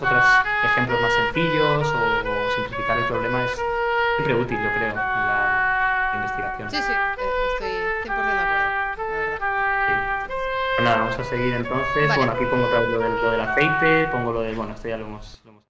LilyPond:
\new Staff \with { instrumentName = "oboe" } { \time 4/4 \tempo 4 = 134 fis'4 gis'4 ais'4 b'4 | ais'4 b'4 cis''4 b'4 | ais'2 gis'4 fis'4~ | fis'2. g'4 |
b'4 a'4 g'2 | a'4 g'2 c''4~ | c''4 b'4 cis''4. b'8~ | b'4 ais'4 fis'2 | }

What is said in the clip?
otros ejemplos más sencillos o, simplificar el problema es siempre útil, yo creo, en la investigación. Sí, sí, eh, estoy 100% de acuerdo, la verdad. Sí. Pues nada, vamos a seguir entonces. Bueno, aquí pongo otra vez lo del, lo del aceite, pongo lo del, bueno, esto ya lo hemos,